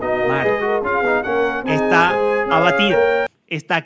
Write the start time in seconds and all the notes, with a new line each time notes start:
0.00 B3 D#4 F#4 D#5
0.21 A#3
0.40 G#3 G#4 B4
0.61 F#4 A#4
0.82 C#4 F4 G#4 F5
1.01 B3 D#4
1.23 A#3 C#4 A#4 F#5
1.62 C4 D#4 G#4 G#5
2.07 G#3 G#4 C5
2.45 C#4 C#5 F5
2.89 A#3 A#4 G5